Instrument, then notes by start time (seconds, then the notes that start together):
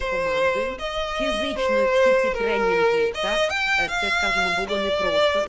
violin
0.00 C5
0.79 D#5
1.56 C5
2.34 A#4
3.14 D#5
3.49 G5
3.87 F5
4.68 D5